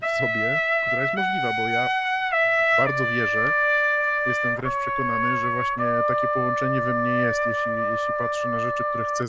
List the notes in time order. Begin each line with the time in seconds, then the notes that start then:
0.02 E5
1.16 F#5
2.31 E5
2.85 D5
4.64 C#5
5.78 D5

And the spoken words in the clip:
w sobie, która jest możliwa, bo ja bardzo wierzę, jestem wręcz przekonany, że właśnie takie połączenie we mnie jest, jeśli, jeśli patrzę na rzeczy, które chcę